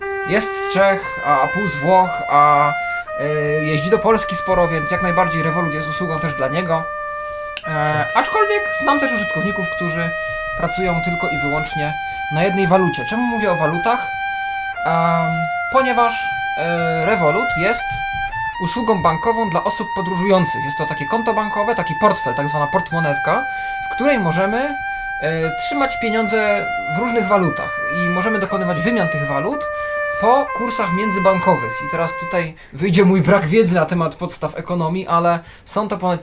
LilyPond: \new Staff \with { instrumentName = "trumpet" } { \time 4/4 \tempo 4 = 59 g'4 c''4 f''4 dis''4 | d''2.~ d''8 dis''8~ | dis''2~ dis''8 f''4 g''8~ | g''8 gis''4 g''4 f''4 g''8~ |
g''8 f''4 g''8 a''16 ais''4.~ ais''16 | a''2~ a''8 g''4.~ | g''4 f''2 d''4 | dis''4 d''4 c''2 | }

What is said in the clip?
jest z Czech, a, a pół z Włoch, a e, jeździ do Polski sporo, więc jak najbardziej Revolut jest usługą też dla niego. E, aczkolwiek znam też użytkowników, którzy pracują tylko i wyłącznie na jednej walucie. Czemu mówię o walutach? Ponieważ e, Revolut jest usługą bankową dla osób podróżujących. Jest to takie konto bankowe, taki portfel, tak zwana portmonetka, w której możemy e, trzymać pieniądze w różnych walutach i możemy dokonywać wymian tych walut po kursach międzybankowych. I teraz tutaj wyjdzie mój brak wiedzy na temat podstaw ekonomii, ale są to ponoć